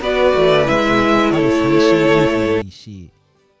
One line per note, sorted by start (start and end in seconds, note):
0.00 0.33 B3
0.00 0.64 F#4
0.00 1.32 B4
0.00 0.67 D5
0.34 0.67 A3
0.64 1.33 G#3
0.64 2.62 E4
0.64 1.31 E5
1.31 2.62 A3
1.31 2.62 A4
1.31 2.62 C#5